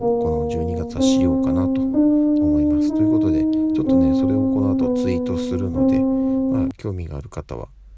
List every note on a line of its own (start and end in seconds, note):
0.00 0.95 A#3
0.97 1.92 C4
1.93 2.88 D4
2.88 3.84 D#4
3.86 4.78 C4
4.78 5.74 B3
5.74 6.69 C4